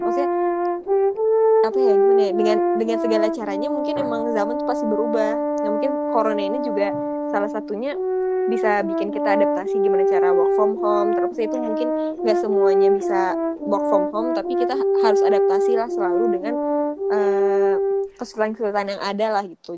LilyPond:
\new Staff \with { instrumentName = "horn" } { \time 4/4 \tempo 4 = 106 f'4. g'8 a'4 g'4 | f'4 e'4 d'2~ | d'1~ | d'2 fis'4. e'8 |
d'4 g'2 f'4 | dis'4. f'8 g'4 f'8 e'8 | d'4 e'8 f'8 g'2 | f'4 d'4 g'2 | }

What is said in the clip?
Maksudnya apa ya gimana ya dengan dengan segala caranya mungkin emang zaman tuh pasti berubah. Nah mungkin corona ini juga salah satunya bisa bikin kita adaptasi gimana cara work from home. Terus itu mungkin nggak semuanya bisa work from home tapi kita ha- harus adaptasi lah selalu dengan eh, kesulitan-kesulitan yang ada lah gitu.